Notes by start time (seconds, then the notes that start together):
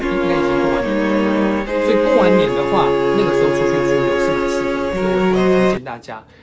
0.00 A#3 C#4 F4 C#5
0.82 G3 A#3 D#4
1.65 G#3 D#4 G#4 C5
2.45 C#3 F4 C#5
4.11 C#4
4.92 F#3 F#4 A#4
5.33 C5 D#5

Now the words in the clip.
应该已经过完年了嘛，对不对？所以过完年的话，那个时候出去出游是蛮适合的。所以，我我很推荐大家，